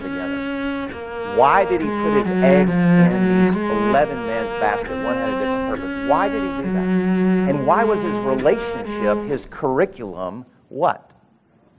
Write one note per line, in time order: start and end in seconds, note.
0.00 0.88 C#4
0.92 1.80 A#3
1.81 2.25 G#3
2.25 2.67 F#3
2.67 3.11 F3
3.11 3.53 F#3
3.53 3.97 G#3
3.97 4.86 A#3
4.86 5.74 C4
5.77 6.63 C#4
6.63 7.50 F#3
7.50 8.39 G#3
8.41 8.85 A#3
8.85 9.29 G#3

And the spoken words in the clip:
together. Why did he put his eggs in these 11 men's basket? One had a different purpose. Why did he do that? And why was his relationship, his curriculum, what?